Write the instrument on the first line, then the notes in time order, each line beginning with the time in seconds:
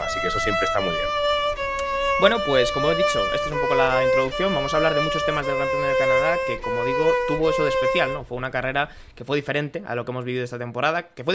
violin
0.00 E5
0.77 D5
1.56 C#5
2.34 D5
3.51 B4
3.89 C5
4.31 D5
5.42 C5
6.62 B4
7.42 C5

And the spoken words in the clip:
Así que eso siempre está muy bien. Bueno, pues como he dicho, esta es un poco la introducción. Vamos a hablar de muchos temas del Gran Premio de Canadá que, como digo, tuvo eso de especial, ¿no? Fue una carrera que fue diferente a lo que hemos vivido esta temporada, que fue